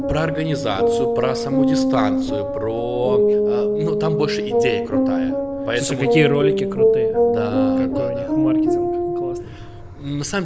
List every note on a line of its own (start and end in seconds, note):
0.00 0.75 C#4
0.77 1.50 A#3
1.50 2.25 C4
2.27 3.02 C#4
3.03 4.50 G#3
4.50 4.88 A#3
4.91 5.28 C4
5.28 6.03 C#4
6.03 6.38 A#3
6.38 6.76 G3
6.76 7.13 A3
7.13 7.51 A#3
7.52 7.89 C4
7.92 8.28 C#4
8.28 8.65 D#4
8.66 9.41 F4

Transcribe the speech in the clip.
Про организацию, про саму дистанцию, про... Э, ну, там больше идея крутая. Поэтому... Слушай, какие ролики крутые. Да. Какой да, у них да. маркетинг классный. На самом